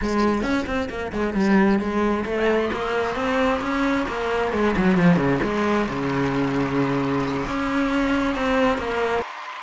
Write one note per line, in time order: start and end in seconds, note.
0.01 0.42 G#3
0.42 0.65 C#4
0.66 0.88 C4
0.89 1.12 A#3
1.12 1.33 G#3
1.33 1.79 G3
1.79 2.24 G#3
2.25 2.70 A3
2.72 3.15 A#3
3.15 3.60 C4
3.61 4.06 C#4
4.07 4.52 A#3
4.52 4.75 G#3
4.76 4.97 F#3
4.97 5.16 F3
5.16 5.39 C#3
5.43 5.88 G#3
5.89 7.46 C#3
7.47 8.35 C#4
8.35 8.78 C4
8.78 9.22 A#3